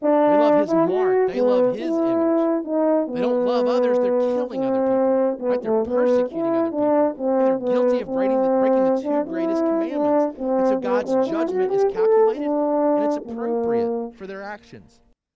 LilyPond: \new Staff \with { instrumentName = "horn" } { \time 4/4 \tempo 4 = 136 d'4. e'8 fis'4 b4 | e'2 dis'4 b4~ | b2~ b16 c'4.~ c'16~ | c'16 b8 a8 b4 e'4 d'8.~ |
d'16 c'4 b4 c'4.~ c'16~ | c'8 d'8 e'4. d'4 c'8~ | c'8 b8 c'8 e'8 fis'8 g'8 a'4 | d'2 ais2 | }